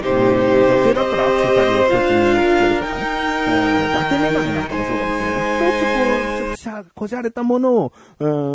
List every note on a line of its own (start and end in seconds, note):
0.00 0.95 C3
0.00 0.94 D#4
0.00 0.95 G4
0.00 0.95 C5
0.95 1.89 C4
0.95 1.88 G4
0.95 2.34 C5
0.95 1.88 D#5
1.88 2.85 D4
1.88 2.81 F4
1.88 2.81 F5
2.34 4.68 A#4
2.81 6.55 D#4
2.81 3.78 D#4
2.81 4.68 G5
3.78 4.70 D#3
4.70 6.55 G#3
4.70 6.55 C5
4.70 6.55 G#5